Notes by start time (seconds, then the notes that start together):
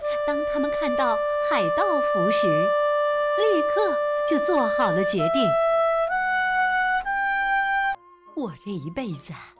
0.00 D5
5.16 E5
6.08 F#5
7.04 G5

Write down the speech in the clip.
当他们看到海盗服时，立刻就做好了决定。我这一辈子